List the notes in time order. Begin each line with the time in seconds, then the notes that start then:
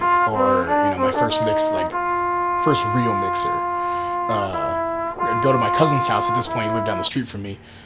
0.00 F4
0.34 C4
0.66 D4
0.97 C4
1.14 D4
1.29 D#4
1.92 F4
4.52 E4
5.19 F4
6.45 E4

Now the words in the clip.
or you know my first mix, like first real mixer. Uh, I'd go to my cousin's house. At this point, he lived down the street from me.